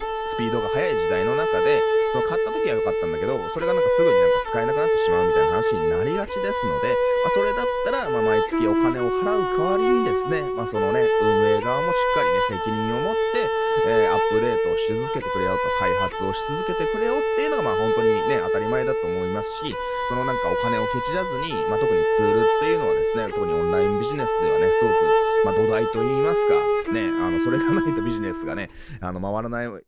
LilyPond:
\new Staff \with { instrumentName = "violin" } { \time 4/4 \tempo 4 = 67 a'1 | b'4 a'2 b'4~ | b'4 a'8 e'8 fis'2 | a'4 b'4 a'2~ |
a'4 b'4 a'2~ | a'2 b'2 | a'2 gis'4 a'4~ | a'4 gis'4 e'2 | }